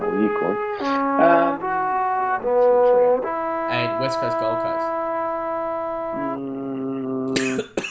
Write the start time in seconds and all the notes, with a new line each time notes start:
0.00 G#4
0.80 C#4
1.60 F#4
2.42 B3
3.23 E4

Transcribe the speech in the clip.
all year, Corey. Um, Adelaide Freo. And West Coast Gold Coast. Mm,